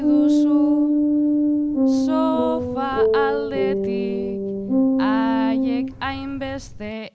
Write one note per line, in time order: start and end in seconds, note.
0.00 1.74 D4
1.74 2.33 C4
2.33 2.91 B3
2.94 3.53 A3
3.53 4.68 G3
4.68 5.86 C4